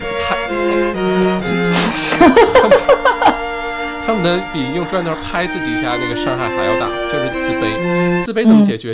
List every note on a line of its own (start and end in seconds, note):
0.00 0.49 A#3
0.00 0.46 A#4
0.00 0.48 C#5
0.00 0.93 F5
0.48 0.94 G#3
0.48 0.94 F4
0.48 0.94 C5
0.93 1.41 F#3
0.93 1.41 F#4
0.93 1.41 A#4
0.93 1.40 D#5
1.40 1.89 F3
1.40 1.67 C4
1.40 1.89 G#4
1.40 1.88 F5
1.67 1.88 D4
1.88 2.33 D#3
1.88 2.35 D#4
1.88 6.37 A#4
1.88 2.35 G5
2.33 5.40 A#3
2.33 5.42 D4
2.33 5.42 F5
5.42 5.89 D#4
5.42 5.90 D#4
5.42 5.89 G5
5.89 6.38 D4
5.89 7.31 F4
5.89 6.12 C6
6.15 6.38 A#5
6.38 6.85 C4
6.38 6.82 C5
6.38 6.86 A5
6.82 7.32 A#3
6.82 7.30 D5
6.82 7.81 G5
7.31 7.77 C4
7.31 7.78 E4
7.31 8.26 C5
7.77 8.24 F3
7.77 8.26 F4
7.77 8.26 A5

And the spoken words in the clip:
拍。恨不得比用砖头拍自己一下那个伤害还要大，就是自卑。自卑怎么解决？